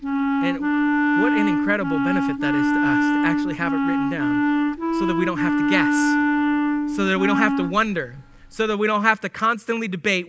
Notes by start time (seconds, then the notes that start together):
0.00 C#4
0.58 D4
1.78 C#4
2.37 D4
3.58 C#4
4.16 D4
4.77 E4
5.33 D4
7.13 C#4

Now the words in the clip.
And what an incredible benefit that is to us to actually have it written down so that we don't have to guess, so that we don't have to wonder, so that we don't have to constantly debate